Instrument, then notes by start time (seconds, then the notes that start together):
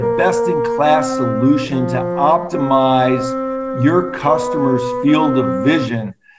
bassoon
0.00 A#3
0.81 C4
1.70 F3
2.50 C4
4.23 B3
5.05 C4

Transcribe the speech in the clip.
best in class solution to optimize your customer's field of vision.